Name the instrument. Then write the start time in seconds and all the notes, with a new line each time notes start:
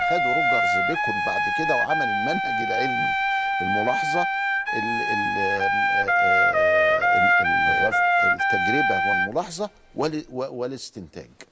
trumpet
0.00 F5
0.93 G#5
1.89 G5
4.65 G#5
5.59 G5
6.07 F5
6.53 D#5
7.00 F5
7.44 G5
7.91 F5
8.38 G5